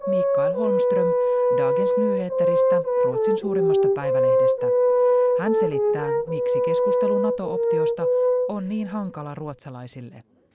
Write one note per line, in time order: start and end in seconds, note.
0.00 0.54 C#5
0.54 2.25 B4
2.28 2.84 C5
2.84 3.12 B4
3.12 3.41 A4
3.42 3.99 G4
4.01 4.57 C5
4.57 5.42 B4
5.42 5.71 A4
5.71 5.97 G#4
5.97 6.25 A#4
6.27 7.41 B4
7.43 7.98 A#4
7.98 8.55 B4